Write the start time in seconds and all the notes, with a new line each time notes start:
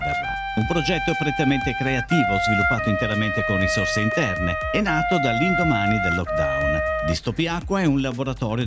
0.00 F5
0.22 G5
2.09 F5
2.77 D#5
4.85 F5
6.26 D#5